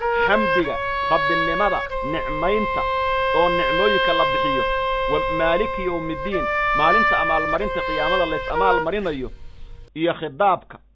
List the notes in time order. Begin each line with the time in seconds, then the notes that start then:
0.00 A#4
0.30 C5
0.63 C#5
1.89 C5
6.32 D5
7.60 C5
8.53 A#4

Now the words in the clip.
xamdiga rabbinimada nicmaynta oo nicmooyinka la bixiyo wa maaliki yowmiddiin maalinta amaalmarinta qiyaamada lays amaal marinayo iyo khidaabka